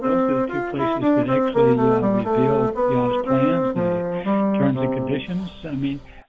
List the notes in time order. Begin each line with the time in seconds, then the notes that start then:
0.00 C4
0.48 F4
0.78 E4
1.01 D4
1.27 C4
1.53 A#3
1.76 A3
2.00 G3
2.23 A3
2.74 B3
3.24 C4
3.74 F3
4.24 G3
4.72 C3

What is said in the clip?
Those are the two places that actually uh, reveal Yah's plans, the terms and conditions. I mean,